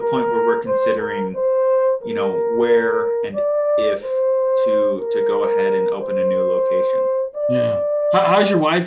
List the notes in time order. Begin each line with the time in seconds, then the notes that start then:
0.00 A#4
0.65 C5
0.99 A#4
1.34 C5
2.01 A#4
3.33 D5
4.01 C5
4.98 A#4
5.99 C5
7.33 D5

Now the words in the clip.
point where we're considering, you know, where and if to to go ahead and open a new location. Yeah. How, how's your wife